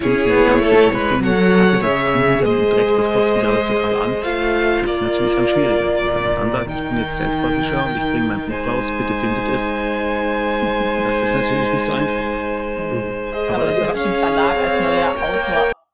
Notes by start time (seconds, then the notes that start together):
0.00 C#4 E4 G#4 C#5
0.29 B3
0.59 A3 A4
0.91 G#3 B4
1.19 F#3 A4 C#5 F#5
1.82 C#3 G#4 E5
2.43 G#3 C5 D#5
4.22 A3 F4 F5
4.85 A#3 A#4 D5
6.06 A#2
6.66 D#3 D#4 G5
8.48 G#3 C5 G#5
13.31 G#4 D#5
13.94 C#4 C#5 F5
14.54 C4
15.15 A#3 A#4 G5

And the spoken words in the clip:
finde diese ganze Postingskacke, das ist Anbietern ein Dreck, das kotzt mich alles total an, das ist natürlich dann schwieriger. Und wenn man dann sagt, ich bin jetzt Self-Publisher und ich bringe mein Buch raus, bitte findet es, das ist natürlich nicht so einfach. Hm. Mhm. Aber, Aber das ist natürlich im Verlag als neuer Autor